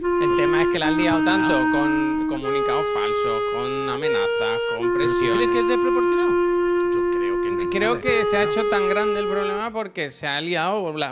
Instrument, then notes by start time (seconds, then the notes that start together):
clarinet
0.00 F4
0.78 D#4
2.41 G#4
4.00 A#4
4.79 F4
8.01 G#4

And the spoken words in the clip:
El tema es que la has liado tanto con comunicados falsos, con amenazas, con ¿Pero tú presiones. crees que es desproporcionado? Yo creo que no. es Creo que se ha hecho tan grande el problema porque se ha liado la